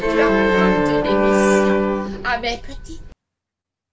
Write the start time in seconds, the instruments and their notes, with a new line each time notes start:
0.00 cello A3, horn E4, violin A4, oboe C5
0.27 cello G3
0.50 cello F#3, horn D4
0.76 cello D3
1.04 cello G3, violin G4, oboe B4